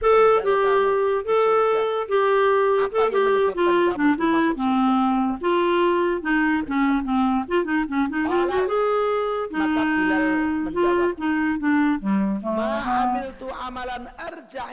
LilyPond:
\new Staff \with { instrumentName = "clarinet" } { \time 4/4 \tempo 4 = 145 a'4 g'2 a'4~ | a'4 g'2 a'8 g'8~ | g'8 f'4 d'8 e'4 c'4~ | c'4 f'2 dis'4 |
cis'4 c'4 f'8 dis'8 cis'8 dis'8 | f'8 fis'8 gis'2 dis'4~ | dis'2 f'4 dis'4 | d'4 g4 a4 b4 | }